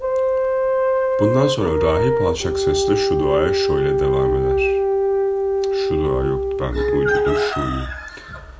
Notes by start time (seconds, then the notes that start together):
0.00 C5
1.58 A#4
2.39 G4
6.72 G#4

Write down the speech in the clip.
Bundan sonra rahip alçak sesle şu duaya şöyle devam eder. Şu dua yoktu ben uydurdum şu iyi.